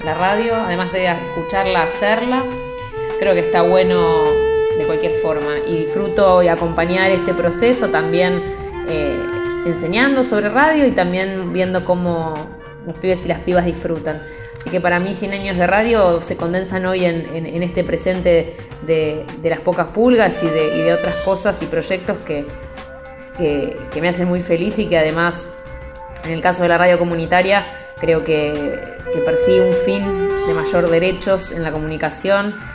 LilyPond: \new Staff \with { instrumentName = "violin" } { \time 4/4 \tempo 4 = 62 ais'4 b'2 a'4~ | a'2. f'4 | g'4 f'2 ais'4~ | ais'1~ |
ais'1~ | ais'4 d''4 c''2~ | c''1~ | c''2 b'4 g'4 | }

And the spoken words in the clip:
la radio, además de escucharla, hacerla, creo que está bueno de cualquier forma y disfruto y acompañar este proceso también eh, enseñando sobre radio y también viendo cómo los pibes y las pibas disfrutan. Así que para mí 100 años de radio se condensan hoy en, este presente de, las pocas pulgas y de, otras cosas y proyectos que, que, me hacen muy feliz y que además, en el caso de la radio comunitaria, creo que, que persigue un fin de mayor derechos en la comunicación,